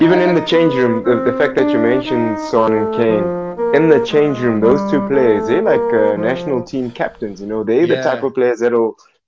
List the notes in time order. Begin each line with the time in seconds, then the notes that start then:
0.00 D#4
0.50 B3
1.03 C4
1.55 D4
2.04 D#4
2.53 A3
3.07 F3
3.56 A#3
4.10 G#3
4.60 G3
5.11 A3
5.64 A#3
6.14 F3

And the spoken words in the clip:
Even in the change room, the, the fact that you mentioned Son and Kane, in the change room, those two players, they're like uh, national team captains. You know, they're the type of players that'll